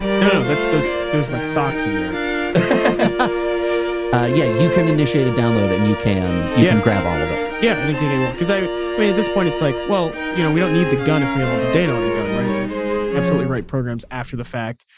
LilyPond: <<
  \new Staff \with { instrumentName = "violin" } { \time 4/4 \tempo 4 = 142 d''4 f''4 d''4 g''4~ | g''4 f''4 dis''4 d''4~ | d''2 c''4.~ c''16 d''16~ | d''2~ d''8. dis''4 f''16~ |
f''4.~ f''16 g''4 a''4 ais''16~ | ais''1 | g''4 gis''4 f''4. dis''8 | cis''4 dis''8 cis''8 c''4 cis''4 | }
  \new Staff \with { instrumentName = "violin" } { \time 4/4 ais'4 c''4. ais'4.~ | ais'2 c''4 ais'4~ | ais'2 c''4.~ c''16 ais'16~ | ais'2.~ ais'16 a'8 ais'16~ |
ais'2~ ais'8. c''4 d''16~ | d''1 | ais'4 gis'4. ais'8 c''4 | ais'2 gis'2 | }
  \new Staff \with { instrumentName = "viola" } { \time 4/4 g'4 f'2 dis'4~ | dis'4 f'2.~ | f'1~ | f'2~ f'8. dis'4 d'16~ |
d'16 dis'8 f'8 d'8 dis'2 f'16~ | f'1 | dis'2 cis'4 c'4 | f'4 dis'2 cis'4 | }
  \new Staff \with { instrumentName = "cello" } { \time 4/4 g4 a4 ais4 dis4 | dis'4 d'4 a4 ais4~ | ais2 a4.~ a16 ais16~ | ais2~ ais8. c'4 ais16~ |
ais16 c'8 d'8 ais8 dis'8 d'8 c'4 ais16~ | ais1 | dis'8 cis'8 c'4 cis'4 a4 | ais8 gis8 g4 gis4 f4 | }
>>